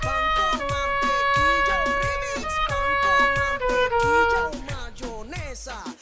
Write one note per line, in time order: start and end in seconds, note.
0.00 0.58 D#5
0.58 2.38 C#5
2.42 2.69 D#5
2.69 3.59 C#5
3.59 3.89 B4
3.90 4.50 A#4